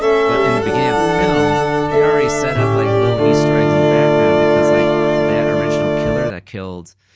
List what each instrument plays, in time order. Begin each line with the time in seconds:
0.00 tuba A3, trombone C#4, violin A4 E5
0.33 tuba G3
0.62 tuba F#3, trombone D4, violin F#5
0.96 tuba E3
1.26 tuba D3
1.90 tuba A3, violin E5
2.53 tuba A2, trombone C#4, violin G4
2.84 violin D5
3.14 tuba D3, trombone A3, violin F4